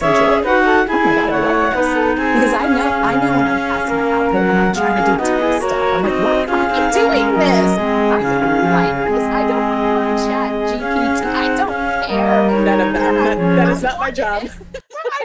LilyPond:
<<
  \new Staff \with { instrumentName = "clarinet" } { \time 4/4 \tempo 4 = 139 e''4 fis''4 gis''4 fis''4~ | fis''4 gis''4 f''2~ | f''2 fis''4 f''4 | dis''4 cis''4 dis''4 f''4~ |
f''4 dis''2 f''4~ | f''4 dis''2.~ | dis''4 f''4 fis''4 f''4 | dis''4 cis''4 c''4 cis''4 | }
  \new Staff \with { instrumentName = "flute" } { \time 4/4 cis''4 b'8 a'8 gis'4 cis''4 | b'8 a'8 gis'2.~ | gis'4 ais'2 gis'4 | fis'8 gis'8 ais'4 dis'4 gis'4 |
ais'2 gis'2~ | gis'1~ | gis'1 | ais'2 gis'2 | }
  \new Staff \with { instrumentName = "clarinet" } { \time 4/4 gis'4 fis'4 e'2 | dis'2 cis'2~ | cis'2. b8 cis'8 | dis'8 e'8 fis'2 f'8 dis'8 |
cis'2 c'4 cis'4~ | cis'4 c'2.~ | c'4 cis'4 dis'4 cis'4 | ais4 dis'2 cis'4 | }
  \new Staff \with { instrumentName = "cello" } { \time 4/4 cis'4 dis'4 e'4 a4 | b4 c'4 cis'4 cis4 | cis'4 ais4 fis4 gis8 ais8 | b4 ais4 c'4 cis'8 c'8 |
ais8 gis8 fis4 gis4 cis8 dis8 | f8 cis8 gis2.~ | gis4 cis'4 c'4 cis'4 | g2 gis4 f4 | }
>>